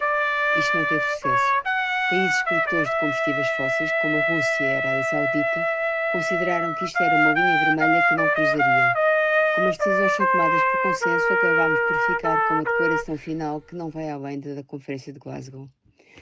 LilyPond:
\new Staff \with { instrumentName = "trumpet" } { \time 4/4 \tempo 4 = 147 d''2. cis''4 | fis''2 e''8 d''8 e''4~ | e''1~ | e''1~ |
e''4 f''4 g''4 f''4 | d''8 dis''8 f''4 dis''2 | d''4 c''2 ais'4~ | ais'2 a'4 ais'4 | }